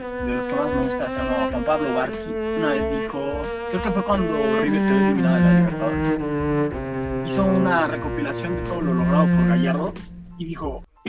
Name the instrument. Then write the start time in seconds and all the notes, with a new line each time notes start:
cello
0.00 B3
1.03 C4
1.52 A#3
2.07 A3
3.10 A#3
4.16 A3
4.66 G3
5.15 F3
5.70 D#3
6.19 D3
6.72 C3
7.75 A#2
8.81 F3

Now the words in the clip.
de los que más me gusta se llama Juan Pablo Barsky, una vez dijo, creo que fue cuando River quedó eliminado de la Libertadores. Hizo una recopilación de todo lo logrado por Gallardo y dijo,